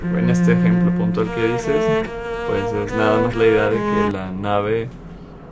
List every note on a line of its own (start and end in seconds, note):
0.02 1.25 F3
1.25 1.63 A#3
1.63 2.04 A3
2.05 2.88 A#3
2.89 3.30 B3
3.33 3.71 A#3
3.71 4.11 G#3